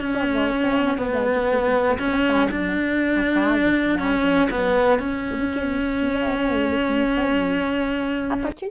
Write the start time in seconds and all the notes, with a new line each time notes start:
0.00 C#4
0.97 B3
1.99 C#4
2.50 D4
3.99 C#4
4.50 B3
4.99 C#4